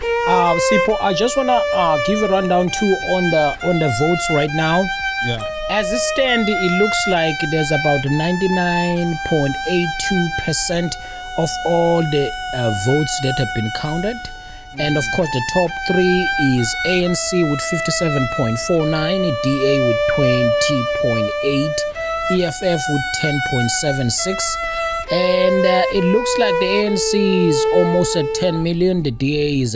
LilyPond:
\new Staff \with { instrumentName = "violin" } { \time 4/4 \tempo 4 = 67 ais'8 c''8 d''2 g''4 | f''4 g''4 dis''4 f''4 | g''4 a''4 g''2 | fis''1~ |
fis''8 g''8 a''8 g''4 fis''8 e''4~ | e''4 d''2.~ | d''8 e''8 fis''2 e''4 | c''4 b'4 a'2 | }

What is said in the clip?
Uh, Sipho, I just wanna uh, give a rundown too on the on the votes right now. Yeah. As it stand, it looks like there's about 99.82% of all the uh, votes that have been counted. And of course, the top three is ANC with 57.49, DA with 20.8, EFF with 10.76. And uh, it looks like the ANC is almost at 10 million, the DA is